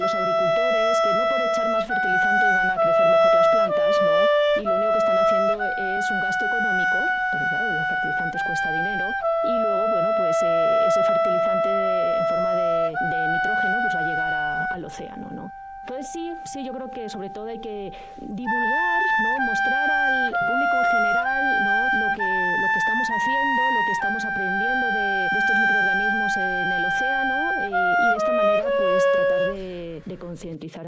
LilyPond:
\new Staff \with { instrumentName = "clarinet" } { \time 4/4 \tempo 4 = 65 e''2 fis''4 e''4 | d''4 e''4 fis''2~ | fis''4 g''4 e''2~ | e''2 fis''2 |
g''1 | a''4 g''4 f''4 g''4 | a''4 ais''4 g''2~ | g''2 f''8 dis''8 cis''4 | }